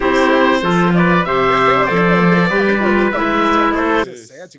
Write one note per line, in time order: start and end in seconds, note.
0.00 0.62 C4
0.00 0.62 E4
0.00 0.61 G4
0.00 0.93 C5
0.62 1.24 F3
0.62 1.24 F4
0.62 0.95 A4
0.95 1.27 B4
0.95 1.24 D5
1.24 1.87 C3
1.24 1.87 G4
1.24 2.49 C5
1.24 1.86 E5
1.86 2.50 F3
1.86 2.49 A4
1.86 3.11 D5
2.49 3.12 G3
2.49 2.80 G4
2.49 3.74 B4
2.80 3.11 F4
3.11 3.73 G#3
3.11 4.04 E4
3.11 3.74 E5
3.73 4.04 A3
3.73 4.04 A4
3.73 4.04 C5